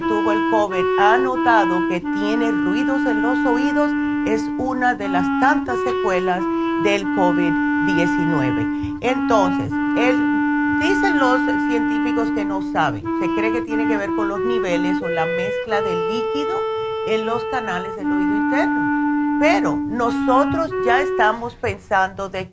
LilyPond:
\new Staff \with { instrumentName = "clarinet" } { \time 4/4 \tempo 4 = 90 e'4 fis'4 e'4 d'4~ | d'2.~ d'8 cis'8~ | cis'8 fis'4 e'4 d'4.~ | d'4. cis'4 d'4.~ |
d'2.~ d'8 e'8~ | e'8 d'8 e'8 fis'8 d'8 b'4 a'8~ | a'2. d'4~ | d'2 cis'4 fis'4 | }